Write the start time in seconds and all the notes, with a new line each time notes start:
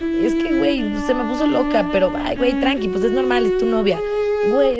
0.00 E4
0.76 D4
2.36 C#4
2.76 F#4
3.93 G#4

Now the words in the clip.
es que, güey, se me puso loca, pero, ay, güey, tranqui, pues es normal, es tu novia. Güey,